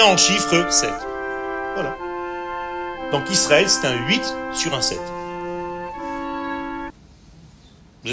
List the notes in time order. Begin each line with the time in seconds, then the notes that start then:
0.00 D4 A4 D5 F5
0.97 E4 G4 C5 G5
1.97 F4 A5
2.95 C4 E4 G5
4.92 F3 F4 A5
5.92 C#4 E4 C#5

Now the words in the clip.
en chiffre 7. Donc Israël, c'est un 8 sur un 7. Vous